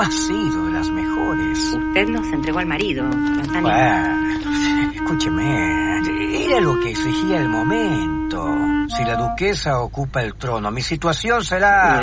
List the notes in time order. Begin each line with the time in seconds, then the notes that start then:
0.00 D#4
2.95 D4
3.45 D#4
4.42 D4
4.94 D#4
6.42 F4
6.90 D#4
8.40 D4
8.88 A#3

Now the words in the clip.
ha sido de las mejores. Usted nos entregó al marido, Lanzani. Bueno, escúcheme, era lo que exigía el momento. Si la duquesa ocupa el trono, mi situación será...